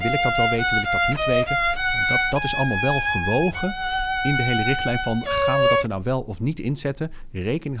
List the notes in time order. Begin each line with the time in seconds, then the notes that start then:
0.00 F5
0.58 F#5
0.84 F5
1.16 D#5
1.46 F5
1.75 F#5
2.35 G#5
3.54 F#5
5.25 C#5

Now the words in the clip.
Wil ik dat wel weten? Wil ik dat niet weten? Nou, dat, dat is allemaal wel gewogen in de hele richtlijn van gaan we dat er nou wel of niet inzetten, rekening